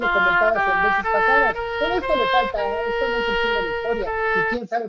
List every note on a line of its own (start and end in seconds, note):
0.00 0.51 F4
0.55 1.03 G4
1.03 1.54 A4
1.54 2.01 A#4
2.01 2.52 C5
2.57 4.05 A#4
4.05 4.56 A4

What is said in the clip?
lo comentabas en veces pasadas. Todo esto le falta, esto no es el fin de la historia y quién sabe